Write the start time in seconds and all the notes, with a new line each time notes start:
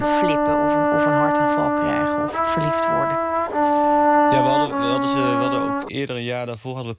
0.00 D4
2.33 E4
3.51 D4
4.69 C#4